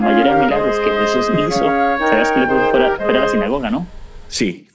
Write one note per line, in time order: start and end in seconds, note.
0.00 0.49 C#4
0.00 0.26 F4
0.00 0.25 G#4
0.00 0.49 F5
0.26 0.48 G4
0.26 0.51 A#4
0.48 1.48 G#3
0.48 1.96 G#4
0.48 1.49 C5
0.48 1.48 D#5
1.48 1.98 C#4
1.48 2.48 C#5
1.48 1.98 F5
1.98 2.46 D#4
1.98 2.48 A#4
1.98 2.97 G5
2.46 2.95 D#3
2.46 2.71 G#4
2.46 2.73 C5
2.71 2.96 G4
2.71 2.98 A#4
2.97 3.49 G#3
2.97 3.49 G#4
2.97 3.48 C5
2.97 3.47 D#5